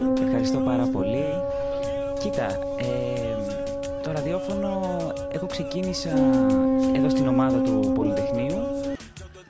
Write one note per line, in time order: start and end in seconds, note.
0.00 0.94 C4
0.97 6.10 C#4
6.10 7.98 C4
8.01 8.95 C#4